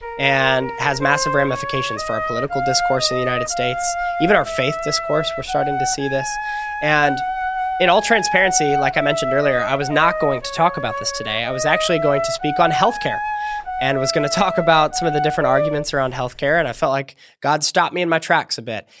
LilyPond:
\new Staff \with { instrumentName = "flute" } { \time 4/4 \tempo 4 = 121 ais'2 c''4 cis''4 | dis''4 f''4 dis''4 f''4~ | f''4 e''2 fis''4 | gis''2 fis''2 |
gis''4 fis''4 e''4 dis''8 e''16 fis''16 | dis''4 cis''2 dis''4 | e''4 fis''4 gis''4. fis''8 | e''2 fis''4 d''4 | }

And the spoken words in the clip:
and has massive ramifications for our political discourse in the United States, even our faith discourse. We're starting to see this. And in all transparency, like I mentioned earlier, I was not going to talk about this today. I was actually going to speak on healthcare and was going to talk about some of the different arguments around healthcare. And I felt like God stopped me in my tracks a bit.